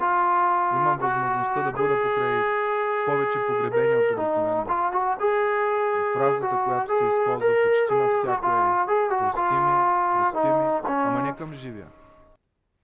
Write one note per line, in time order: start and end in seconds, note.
0.00 0.98 F4
1.01 1.74 F#4
1.76 3.71 G#4
3.71 4.16 A#4
4.16 4.66 D#4
4.67 4.92 F4
4.92 5.16 F#4
5.20 6.41 G#4
6.41 6.88 F#4
6.88 7.37 G#4
7.40 7.89 A#4
7.89 8.26 G#4
8.26 8.39 F#4
8.42 8.87 F4
8.87 9.10 G#4
9.10 9.34 F#4
9.36 10.33 F4
10.33 10.83 D#4
10.86 11.36 C#4